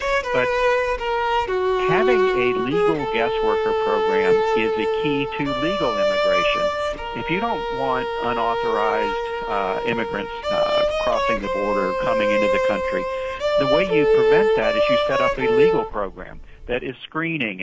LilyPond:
\new Staff \with { instrumentName = "violin" } { \time 4/4 \tempo 4 = 121 cis''8 b'4. ais'4 fis'4~ | fis'4. gis'8 a'2~ | a'2. d''4~ | d''2 ais'2~ |
ais'1~ | ais'4 d''4 dis''8 cis''8 c''4~ | c''2. d''4 | a'4. d''4 cis''8 a'4 | }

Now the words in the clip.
but having a legal guest worker program is a key to legal immigration. If you don't want unauthorized uh, immigrants uh, crossing the border, coming into the country, the way you prevent that is you set up a legal program that is screening